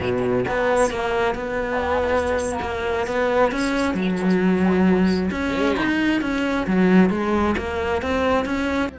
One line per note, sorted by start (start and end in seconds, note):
0.00 0.44 B2
0.48 0.90 B3
0.90 1.35 A#3
1.35 2.59 B3
2.61 3.06 A#3
3.07 3.51 B3
3.51 3.94 C#4
3.94 5.29 F#3
5.31 5.76 C#4
5.76 6.21 D#4
6.21 6.66 C#4
6.66 7.09 F#3
7.09 7.55 G#3
7.57 8.02 A#3
8.02 8.45 C4
8.45 8.89 C#4